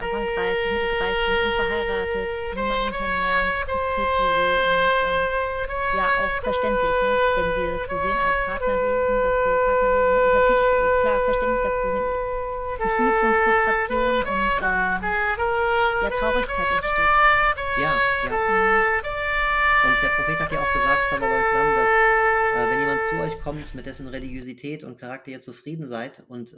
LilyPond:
\new Staff \with { instrumentName = "oboe" } { \time 4/4 \tempo 4 = 82 ais'2.~ ais'8 c''8 | cis''4 c''2~ c''8. cis''16~ | cis''8. b'2 cis''4 b'16~ | b'1~ |
b'4. a'4. b'8 cis''8 | fis'8 gis'8 ais'4 b'8 cis''8 d''4 | cis''4 a'4 d''2 | cis''4 a'2. | }